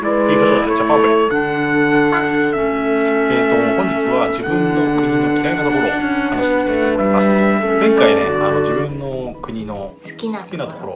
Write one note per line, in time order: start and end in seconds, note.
0.00 0.64 G#3
0.00 1.26 E4
0.00 0.65 B4
0.00 0.66 D5
0.64 1.27 A3
0.64 6.34 A4
0.64 1.29 C#5
1.29 2.57 D3
1.29 2.54 D4
1.29 2.52 F#5
2.52 4.46 A3
2.52 4.43 C#4
2.52 4.42 E5
4.42 5.70 D3
4.42 7.62 D4
4.42 6.95 F#5
5.70 6.01 D4
6.01 6.32 C#4
6.34 6.66 B3
6.34 7.59 B4
6.67 6.99 A3
6.97 7.61 G3
6.97 7.91 E5
7.59 8.24 A3
7.59 8.24 C#4
7.59 8.85 A4
7.95 8.90 D5
8.24 8.88 D3
8.24 8.87 F#4